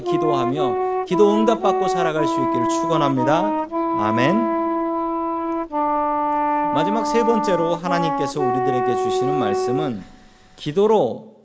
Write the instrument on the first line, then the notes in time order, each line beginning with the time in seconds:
saxophone
0.00 F4
0.52 F#4
1.06 E4
1.57 F#4
2.12 E4
3.13 D#4
3.66 E4
5.67 D4
7.80 C#4
8.33 F#4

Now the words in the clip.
기도하며 기도 응답받고 살아갈 수 있기를 축원합니다. 아멘. 마지막 세 번째로 하나님께서 우리들에게 주시는 말씀은 기도로